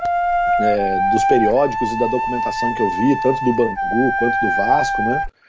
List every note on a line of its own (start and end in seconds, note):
0.00 0.75 F5
0.77 1.52 G5
1.54 3.75 A5
3.75 5.25 G5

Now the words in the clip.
é, dos periódicos e da documentação que eu vi, tanto do Bangu quanto do Vasco, né?